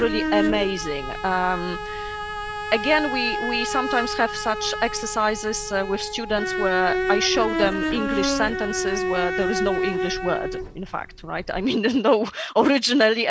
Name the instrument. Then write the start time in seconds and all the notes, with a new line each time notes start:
cello
0.00 D#4
0.54 G#4
6.37 F#4
7.41 E4
7.68 D#4
7.94 C#4
8.48 F#4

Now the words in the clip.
really amazing. Um, again, we, we sometimes have such exercises uh, with students where I show them English sentences where there is no English word, in fact, right? I mean, no originally mm-hmm.